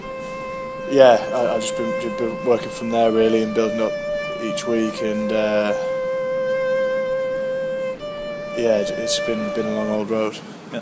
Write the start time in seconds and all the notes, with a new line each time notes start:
0.00 C5
3.00 D5
4.96 C5
7.99 D5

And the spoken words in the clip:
yeah, I, I just been, just been working from there really and building up each week, and uh, yeah, it- it's been been a long old road.